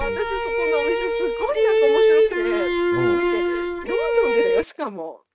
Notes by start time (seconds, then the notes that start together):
0.00 A#4
1.54 A4
2.31 F4
3.86 A#4